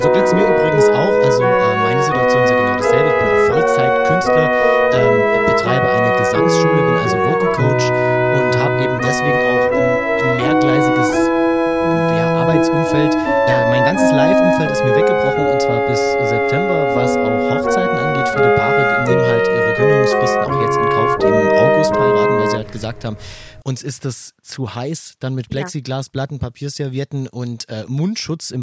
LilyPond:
<<
  \new Staff \with { instrumentName = "trumpet" } { \time 4/4 \tempo 4 = 85 b'2 cis''4 dis''4 | e''4 fis''4 dis''4 e''4 | dis''4 cis''4.~ cis''16 b'4~ b'16~ | b'8. dis''4 e''4 fis''4 gis''16~ |
gis''2~ gis''8. a''4 gis''16~ | gis''4~ gis''16 fis''8 f''2~ f''16~ | f''4 fis''4 f''4 dis''4~ | dis''4 cis''4 dis''4 c''4 | }
  \new Staff \with { instrumentName = "horn" } { \time 4/4 fis'4 gis'8 b'4 ais'8 b'4~ | b'4 cis''4 b'4. ais'8 | b'2 ais'8. fis'4~ fis'16~ | fis'8. b'4. ais'8 b'4~ b'16~ |
b'2~ b'8. cis''4 dis''16~ | dis''8. c''4 cis''2~ cis''16~ | cis''1 | c''4 gis'4 ais'4 gis'4 | }
  \new Staff \with { instrumentName = "trombone" } { \time 4/4 dis'2 fis'2 | gis'4 fis'2 e'4 | fis'4 gis'4 fis'8 e'16 dis'4~ dis'16~ | dis'8. fis'4 e'4 fis'4 e'16~ |
e'2.~ e'8. dis'16~ | dis'8. gis'2.~ gis'16~ | gis'4 fis'4 gis'4 ais'4 | gis'8 fis'8 f'4 dis'2 | }
  \new Staff \with { instrumentName = "tuba" } { \time 4/4 b8 ais8 gis4 fis4 b4 | ais8 gis8 ais4 b8 ais8 gis4 | fis4 e4 fis8. b,4~ b,16~ | b,8. b4 cis'4 dis'4 e'16~ |
e'8. e4 e'8 dis'8 cis'4 c'16~ | c'8. gis4 cis'2~ cis'16 | b4 ais4 gis4 fis4 | gis4 cis4 g4 gis4 | }
>>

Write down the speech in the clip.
So geht's ähm, mir übrigens auch. Also äh, meine Situation ist ja genau dasselbe. Ich bin auch Vollzeitkünstler, ähm, betreibe eine Gesangsschule, bin also Vocal Coach und habe eben deswegen auch ein, ein mehrgleisiges äh, ja, Arbeitsumfeld. Ja. Äh, mein ganzes Live-Umfeld ist mir weggebrochen und zwar bis September, was auch Hochzeiten angeht. Viele Paare nehmen halt ihre Kündigungsfristen auch jetzt in Kauf, die im August heiraten, weil sie halt gesagt haben, uns ist das zu heiß, dann mit Plexiglas, Platten, Papierservietten und äh, Mund Mundschutz im